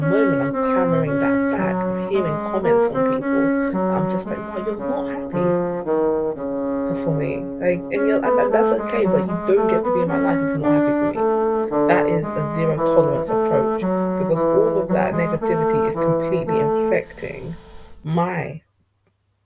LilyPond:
\new Staff \with { instrumentName = "bassoon" } { \time 4/4 \tempo 4 = 113 cis'4 c'4 cis'4 fis4 | gis4 ais8 c'8 cis'4 fis4 | gis4 cis4 f4 dis4 | cis2. cis'8 b8 |
a8 gis8 fis8 gis8 a8 b8 cis'4 | d'4 a4 d4 gis4 | e4 a4 fis4 e4 | fis8 gis8 a4 e4 a4 | }